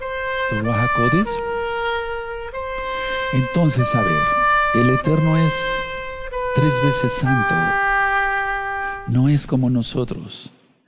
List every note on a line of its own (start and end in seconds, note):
0.00 0.63 C5
0.63 1.25 D5
1.25 2.51 A#4
2.53 3.78 C5
3.78 5.04 D5
5.04 6.30 C5
6.31 7.24 B4
7.24 9.13 G4